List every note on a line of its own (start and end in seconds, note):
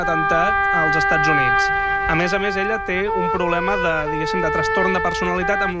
0.00 3.03 G4
3.06 3.38 A4
3.38 4.05 B4
4.05 5.39 A4
5.39 5.72 G4